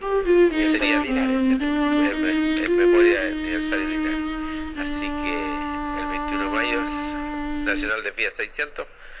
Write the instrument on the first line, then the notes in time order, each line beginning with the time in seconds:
viola
0.01 G4
0.25 F4
0.50 D#4
0.80 D4
1.06 C4
1.59 D4
2.11 D#4
2.67 F4
3.16 D#4
4.75 D4